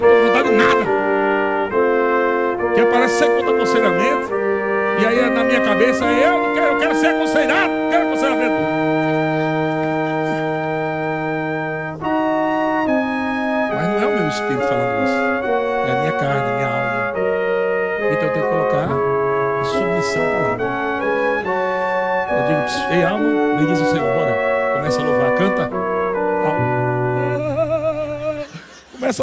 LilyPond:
<<
  \new Staff \with { instrumentName = "trumpet" } { \time 4/4 \tempo 4 = 70 d''8 c''8 ais'4 c''4 d''4 | c''4 d''4 dis''4 f''4 | g''1~ | g''2 ais''4 gis''4 |
fis''4 f''4 fis''4 f''4 | dis''2 cis''4 e''4 | fis''8 gis''8 a''4 gis''4 fis''4 | e''4 d''4 cis''8 b'4. | }
  \new Staff \with { instrumentName = "horn" } { \time 4/4 f'4 g'4 f'2~ | f'4 ais'4 c''4 ais'4~ | ais'1~ | ais'2 dis''2~ |
dis''4 cis''2.~ | cis''4 c''4 gis'2 | a'8 b'8 cis''4 d''8 cis''8 a'8 b'8 | cis''4 b'4 ais'4 fis'4 | }
  \new Staff \with { instrumentName = "trombone" } { \time 4/4 ais8 c'8 d'4 c'4 ais4 | c'4 g'2 f'4 | dis'1~ | dis'2 fis'4 dis'4 |
gis'2 fis'4 gis'4 | ais'4 gis'8 fis'8 e'4. dis'8 | cis'4 fis'2.~ | fis'2 e'8 d'4. | }
  \new Staff \with { instrumentName = "tuba" } { \time 4/4 ais8 a8 g4 a4 ais4 | a4 g4 c'4 d'4 | dis'2 dis2~ | dis2 dis'4 c'4 |
gis4 cis'8 c'8 ais4 gis4 | fis4 gis4 cis4 cis'8 b8 | a8 gis8 fis4 b8 cis'8 d'4 | ais4 b4 fis4 b,4 | }
>>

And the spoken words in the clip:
não estou com vontade de nada. Que aparece sem conta aconselhamento. E aí na minha cabeça é eu não quero, eu quero ser aconselhado, não quero aconselhamento. Mas não é o meu espírito falando isso. É a minha carne, a minha alma. Então eu tenho que colocar em submissão a palavra. Eu digo, ei alma, bendiz o Senhor, bora. Começa a louvar, canta. Alma. Começa